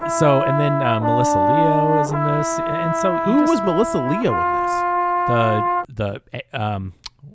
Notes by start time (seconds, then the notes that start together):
0.00 E4
1.01 D4
2.12 E4
4.27 F4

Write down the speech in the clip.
So and then uh, Melissa Leo is in this, and so Who just- was Melissa Leo in this? the the eh, um